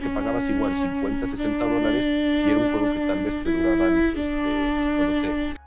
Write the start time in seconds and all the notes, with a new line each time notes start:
0.00 C#4
1.37 D4
3.45 E4
4.15 D4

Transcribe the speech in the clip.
Que pagabas igual 50, 60 dólares y era un juego que tal vez te duraban, este, no lo sé,